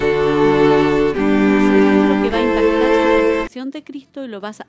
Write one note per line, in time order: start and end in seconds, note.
0.00 1.14 D3
0.00 1.13 D4
0.00 1.15 F#4
0.00 1.14 A4
1.13 2.31 G3
1.13 2.28 B3
1.13 2.30 D4
1.13 2.29 G4
2.30 3.46 A3
2.30 3.47 E4
2.30 3.45 A4
2.30 3.47 C5